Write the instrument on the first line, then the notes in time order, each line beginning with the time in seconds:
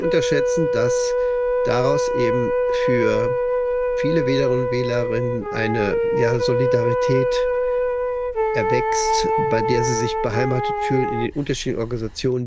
flute
0.00 B4
5.41 G#4
5.90 A#4
6.38 B4
8.34 A4
10.31 G#4